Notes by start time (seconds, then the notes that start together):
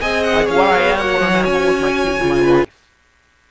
0.00 C4 G#4 D#5 G#5
0.23 F#5
0.45 C#4 C#5 F5
0.73 B3
0.95 A#3 F#4 F#5
1.19 F#3
1.44 C#4 G#5
2.19 C#3 F4
2.42 B4